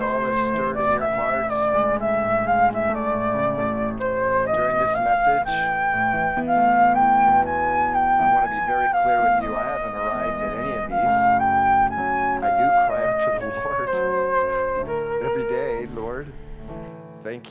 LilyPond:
\new Staff \with { instrumentName = "flute" } { \time 4/4 \tempo 4 = 121 c''4. d''8 e''4 d''4 | e''4 f''8 e''8 d''2 | c''4 dis''4 f''4 g''4~ | g''4 f''4 g''4 gis''4 |
g''4 gis''8 g''8 f''4 dis''4~ | dis''2 f''4 g''4 | gis''4 f''4 dis''4 cis''4 | c''2 ais'2 | }